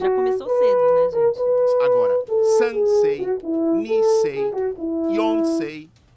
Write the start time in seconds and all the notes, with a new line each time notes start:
0.00 F#4
0.45 B4
1.12 A#4
1.36 B4
2.28 A4
2.72 G#4
3.18 F#4
3.43 E4
3.87 A4
4.32 G#4
4.52 F#4
4.77 E4